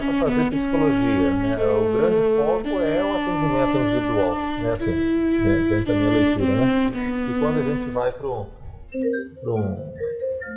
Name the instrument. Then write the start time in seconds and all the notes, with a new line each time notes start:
viola
0.00 C#4
0.26 B3
0.51 C#4
1.57 A3
2.64 D4
4.80 E4
5.86 D4
6.38 C4
6.93 B3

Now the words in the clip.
para fazer psicologia, né? O grande foco é o atendimento individual, né? Assim, dentro da minha leitura, né? E quando a gente vai para um, um,